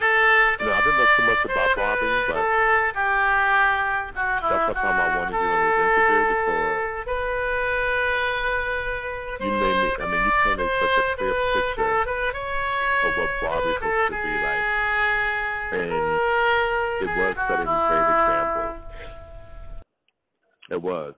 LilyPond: \new Staff \with { instrumentName = "oboe" } { \time 4/4 \tempo 4 = 102 a'4 d''4. c''8 b'4 | a'4 g'2 fis'8 e'8 | fis'4 a'2. | b'1 |
c''4 d''4 c''4 b'4 | a'8 b'8 cis''2 b'8 a'8 | gis'2. ais'4~ | ais'4 gis'8 fis'8 e'2 | }